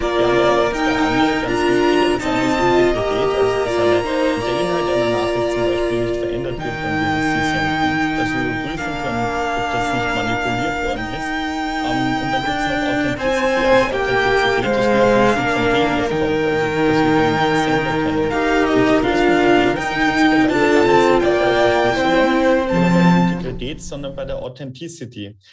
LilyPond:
<<
  \new Staff \with { instrumentName = "violin" } { \time 4/4 \tempo 4 = 82 d''4 g''4 ais''4 a''4 | ais''1~ | ais''4 g''2. | f''2. g''4~ |
g''2 gis''4 g''4 | f''2 g''2~ | g''4 f''8 dis''8 f''4 g''4 | a''4 g''2 a''4 | }
  \new Staff \with { instrumentName = "violin" } { \time 4/4 ais'2. dis''4~ | dis''4 d''8 c''8 d''2~ | d''4 ais'2.~ | ais'1~ |
ais'2 c''4 g'4 | c''4 ais'2.~ | ais'1 | a'4 d''4 c''2 | }
  \new Staff \with { instrumentName = "viola" } { \time 4/4 f'4 dis'4 f'4 dis'8 f'8 | g'4 f'8 dis'8 f'2~ | f'4 dis'2. | d'2. dis'4~ |
dis'1~ | dis'4 d'4 dis'2~ | dis'4 g'4 f'4 dis'4 | f'2 e'4 c'4 | }
  \new Staff \with { instrumentName = "cello" } { \time 4/4 ais4 dis'4 d'4 c'4 | ais1~ | ais4 dis2. | ais2. dis'4~ |
dis'4 d'4 c'4 ais4 | gis4 ais4 dis2~ | dis4 dis'4 d'4 dis'4 | d'8 c'8 ais4 c'4 f4 | }
>>